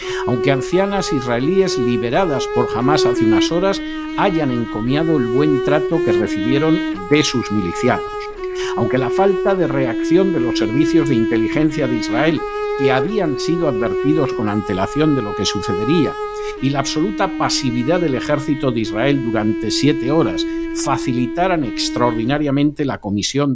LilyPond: \new Staff \with { instrumentName = "viola" } { \time 4/4 \tempo 4 = 86 fis'4 gis'4 fis'4 gis'4 | fis'8 e'8 dis'2 fis'4~ | fis'8 f'8 dis'4 gis'2 | fis'4.~ fis'16 e'2~ e'16~ |
e'8. dis'4 gis'4 fis'4~ fis'16~ | fis'8. gis'2. dis'16~ | dis'2. e'4~ | e'2. dis'4 | }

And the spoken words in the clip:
Aunque ancianas israelíes liberadas por Hamas hace unas horas hayan encomiado el buen trato que recibieron de sus milicianos. Aunque la falta de reacción de los servicios de inteligencia de Israel, que habían sido advertidos con antelación de lo que sucedería, y la absoluta pasividad del ejército de Israel durante siete horas facilitaran extraordinariamente la comisión